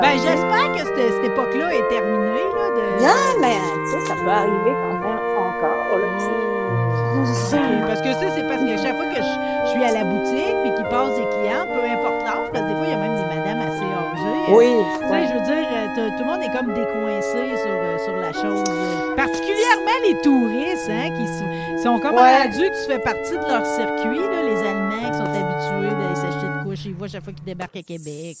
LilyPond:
<<
  \new Staff \with { instrumentName = "trumpet" } { \time 4/4 \tempo 4 = 72 f''4 dis''2 d''4 | c''2 d''2~ | d''4 g''2.~ | g''4 f''2 g''4~ |
g''4 ais''4 gis''2 | e''2 fis''4 gis''4~ | gis''2.~ gis''8 e''8 | fis''4 e''4 fis''2 | }
  \new Staff \with { instrumentName = "horn" } { \time 4/4 a'4 ais'4 c''4 ais'4~ | ais'4 a'4 ais'2~ | ais'2. d''4 | g'4 c''4 ais'2~ |
ais'4 dis''2. | cis''2 b'2~ | b'2. a'4~ | a'1 | }
  \new Staff \with { instrumentName = "trombone" } { \time 4/4 c'4 g'4 f'2 | g'4 f'2.~ | f'4 dis'2 d'4 | dis'2 d'4 dis'4~ |
dis'8 f'8 fis'4 dis'2 | gis'4 a'4 fis'4 e'4~ | e'1 | d'4 cis'4 d'4 cis'4 | }
  \new Staff \with { instrumentName = "tuba" } { \time 4/4 f4 g4 a4 ais4 | dis4 f4 ais2 | ais,4 dis4 dis'8 d'8 c'8 b8 | c'8 ais8 gis4 ais4 dis4~ |
dis4 dis'4 c'2 | cis'2 dis'4 e'4~ | e'4 e4 e'4 cis'4 | d'4 a4 d2 | }
>>